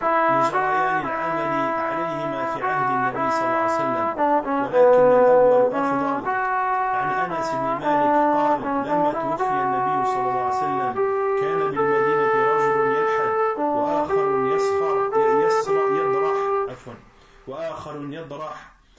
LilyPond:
\new Staff \with { instrumentName = "trombone" } { \time 4/4 \tempo 4 = 115 e'4 fis'4 e'2~ | e'4 fis'4 e'2 | d'8 cis'8 b2 cis'4 | fis'2 e'4 d'4~ |
d'8 cis'8 d'8 e'8 fis'2~ | fis'4 g'4. a'4.~ | a'2 d'4 g'4~ | g'4 a'4 g'2 | }